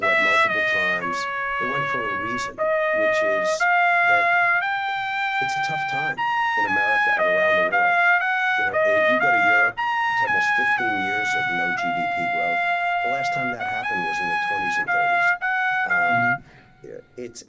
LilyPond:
\new Staff \with { instrumentName = "trumpet" } { \time 4/4 \tempo 4 = 117 e''4 dis''4 cis''2~ | cis''4 dis''2 f''4~ | f''4 g''2. | ais''4 gis''4 dis''4 f''4 |
fis''4 dis''4 f''4 ais''4 | gis''4 fis''2 f''4~ | f''2~ f''8 fis''8 gis''4~ | gis''4 f''4 fis''4 f''4 | }